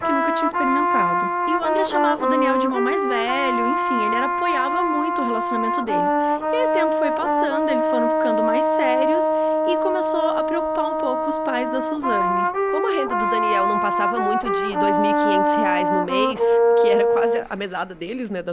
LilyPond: \new Staff \with { instrumentName = "trombone" } { \time 4/4 \tempo 4 = 110 e'4 f'2 dis'8 d'8 | c'4 g'4 f'2~ | f'2~ f'8. d'4 dis'16~ | dis'4~ dis'16 d'8 dis'2~ dis'16~ |
dis'1~ | dis'2 f'4 g'4 | f'2 fis'8 g'8 d'4~ | d'4. c'8 ais2 | }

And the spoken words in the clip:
que nunca tinha experimentado. E o Andreas chamava o Daniel de irmão mais velho, enfim, ele era, apoiava muito o relacionamento deles. E aí o tempo foi passando, eles foram ficando mais sérios e começou a preocupar um pouco os pais da Suzane. Como a renda do Daniel não passava muito de R$ 2.500 no mês, que era quase a mesada deles, né, da